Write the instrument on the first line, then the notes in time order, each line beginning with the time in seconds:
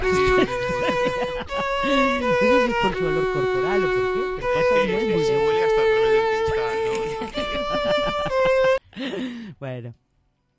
violin
0.02 F#4
0.46 B4
1.49 C#5
2.20 B4
2.67 A#4
2.93 F#4
4.41 B4
4.87 A4
7.33 D5
8.29 C5